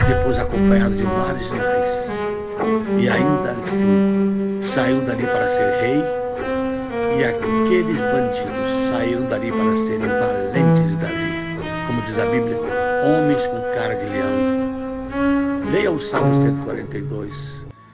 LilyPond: \new Staff \with { instrumentName = "double bass" } { \time 4/4 \tempo 4 = 115 b4 g4 fis4 b4 | gis4 a8 g8 fis4 g4~ | g4 c'4 b2~ | b16 c'4 ais4 a4 b8.~ |
b16 c'2 a4 b8.~ | b16 e4 e'4 dis'4 ais8.~ | ais16 b2~ b8. c'4~ | c'4 cis'4 gis4 cis4 | }